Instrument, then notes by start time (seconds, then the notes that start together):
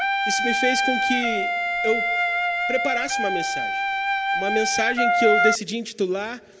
trumpet
0.00 G5
1.22 F5
3.09 G5
4.96 F5